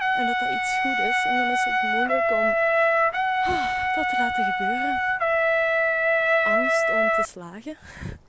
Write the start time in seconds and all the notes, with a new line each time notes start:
0.00 F#5
2.08 E5
3.13 F#5
5.19 E5